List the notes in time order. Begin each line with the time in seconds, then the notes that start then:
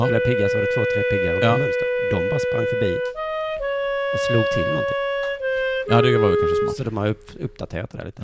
0.00 B4
3.14 D#5
3.59 C#5
5.40 C5
5.85 G#4